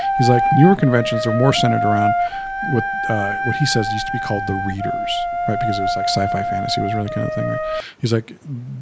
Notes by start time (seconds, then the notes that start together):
0.00 G5
0.77 D#5
1.52 F5
2.29 G5
4.77 F5
7.04 D#5